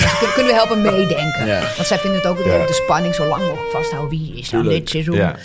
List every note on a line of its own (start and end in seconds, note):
0.00 0.58 D5
0.58 1.17 D#5
1.17 1.45 F5
1.45 1.74 D#5
1.76 2.35 D5
2.35 2.94 C5
2.96 3.38 D5
3.38 3.53 C5
3.53 4.12 A#4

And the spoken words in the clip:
Maar kunnen, kunnen we helpen meedenken? Ja. Want zij vinden het ook leuk, de spanning zo lang mogelijk vasthouden. Wie is nou dit seizoen?